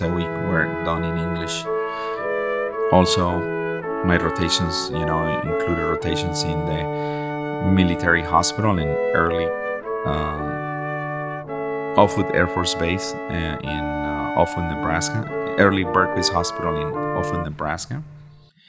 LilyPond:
<<
  \new Staff \with { instrumentName = "trumpet" } { \time 4/4 \tempo 4 = 110 b'2. cis''4 | d''4 cis''4 b'4 a'4~ | a'4 d''4 e''4 fis''4~ | fis''1 |
e''4 d''4 cis''4 d''4~ | d''4 e''2.~ | e''4 fis''2. | e''4 d''4 cis''4 d''4 | }
  \new Staff \with { instrumentName = "horn" } { \time 4/4 gis'2. a'4 | b'4 a'4 gis'4 e'4 | fis'2 a'2~ | a'1 |
b'2 a'2~ | a'1~ | a'1~ | a'8 g'8 f'8 g'8 a'2 | }
  \new Staff \with { instrumentName = "trombone" } { \time 4/4 e'1~ | e'2. cis'4~ | cis'4 d'4 cis'4 d'4~ | d'1 |
b2 e'4 fis'4~ | fis'4 cis'2.~ | cis'4 d'2. | cis'4 d'4 e'4 f'4 | }
  \new Staff \with { instrumentName = "tuba" } { \time 4/4 e2. a4 | gis4 a4 e4 a4 | fis4 b4 a4 d4~ | d2 d'2 |
gis2 a4 d4~ | d4 a2.~ | a4 d'2 d4 | a4 ais4 a4 d4 | }
>>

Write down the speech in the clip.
a week were done in English. Also, my rotations, you know, included rotations in the military hospital in early uh, Offutt Air Force Base uh, in uh, Offutt, Nebraska, Ehrling Bergquist Hospital in Offutt, Nebraska,